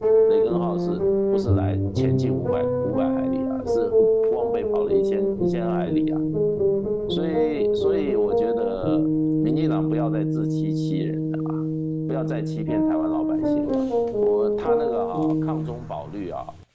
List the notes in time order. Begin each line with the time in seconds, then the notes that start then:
0.01 A3
0.49 F3
0.98 G3
1.45 G2
1.95 C3
2.44 B3
2.92 C4
3.66 A#3
3.90 A3
4.38 A#3
4.62 G#3
4.88 G3
5.39 F3
5.86 D#3
6.33 G#3
6.58 G3
6.84 G#3
7.08 F3
7.32 A#3
7.54 G#3
7.79 G3
8.06 G#3
8.29 A#3
8.82 D#3
12.67 D#4
13.42 D4
13.68 C4
13.90 A#3
14.12 G#3
14.65 A#3
15.13 D#3